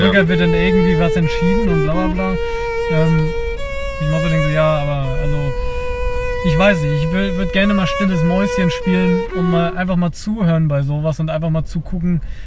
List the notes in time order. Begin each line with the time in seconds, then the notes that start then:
0.00 A4
0.14 G4
0.27 A4
1.21 A#4
1.67 G4
1.91 D#4
2.14 A#4
3.56 C#5
5.03 B4
7.62 C#5
8.10 B4
8.81 A#4
9.30 F#4